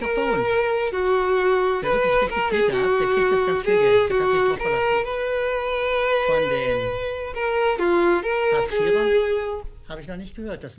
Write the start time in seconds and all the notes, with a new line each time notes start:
0.00 A#4
0.91 F#4
1.83 B4
2.30 A#4
2.51 G#4
2.72 F#4
3.64 G#4
4.10 F#4
4.59 A#4
5.04 B4
7.34 A#4
7.78 F4
8.22 A#4
8.70 G#4